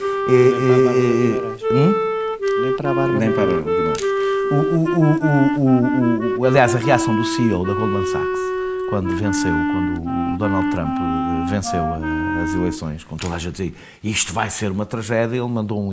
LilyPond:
\new Staff \with { instrumentName = "clarinet" } { \time 4/4 \tempo 4 = 150 g'1 | a'2 g'4 f'4 | g'4 a'4 g'2 | f'8 e'8 d'4 c'8 d'8 e'8 fis'8 |
g'8 f'8 e'2 fis'4~ | fis'2~ fis'8 e'8 d'4~ | d'4 c'4 d'4 c'4~ | c'4 ais4 dis'2 | }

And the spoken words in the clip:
Nem para a Bárbara Guimarães. Hum? Nem para a Bárbara Nem para a Bárbara Guimarães. O, o, o, aliás, a reação do CEO da Goldman Sachs quando venceu, quando o Donald Trump eh, venceu as eleições, com toda a gente dizer isto vai ser uma tragédia, ele mandou um